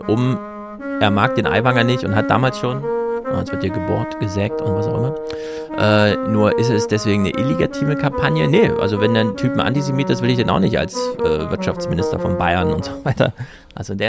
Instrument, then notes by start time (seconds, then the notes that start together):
bassoon
0.02 G#3
0.78 C#4
1.23 C4
1.42 A#3
1.63 C4
2.04 C#4
2.41 G#3
2.81 A#3
3.23 C4
3.46 C#4
3.67 D#4
4.46 D#3
5.68 D#4
6.07 C4
6.48 A#3
6.90 G#3
7.31 C4
7.68 C#4
8.10 B3
8.51 A#3
8.94 B3
9.33 C#4
9.73 F#3
10.92 B3
11.18 A#3
11.36 G#3
11.57 F#3
11.75 F3
11.96 D#3
12.15 F3
12.58 D#3
12.79 C#3